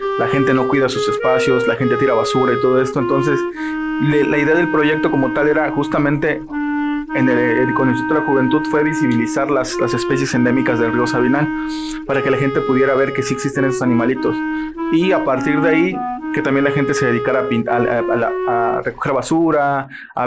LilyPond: \new Staff \with { instrumentName = "clarinet" } { \time 4/4 \tempo 4 = 102 g'4. gis'8 ais'4 gis'4~ | gis'4 f'4 dis'2~ | dis'2. d'4 | dis'1~ |
dis'8 f'4 dis'2~ dis'8~ | dis'8 gis'2~ gis'8 fis'8 e'8 | dis'4 e'8 dis'8 cis'4 b8 dis'8 | gis'2 fis'8 f'8 fis'4 | }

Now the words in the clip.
la gente no cuida sus espacios, la gente tira basura y todo esto. Entonces, la idea del proyecto como tal era justamente en el, con el Instituto de la Juventud fue visibilizar las, especies endémicas del río Sabinal para que la gente pudiera ver que sí existen esos animalitos. Y a partir de ahí, que también la gente se dedicara a, recoger basura, a